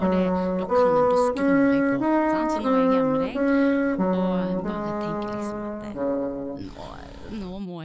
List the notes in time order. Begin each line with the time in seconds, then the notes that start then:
0.00 F#3
0.67 B3
1.34 C#4
1.99 D#4
2.62 C4
3.33 C#4
3.97 F#3
4.62 G#3
5.93 C#3